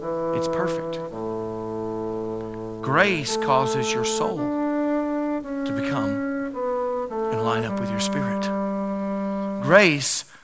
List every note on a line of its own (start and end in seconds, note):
0.00 1.09 E3
1.10 3.26 A2
3.26 4.34 A3
4.34 5.42 D4
5.42 6.51 C#4
6.53 7.08 B3
7.09 7.63 A3
7.67 9.77 G3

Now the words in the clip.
it's perfect. Grace causes your soul to become and line up with your spirit. Grace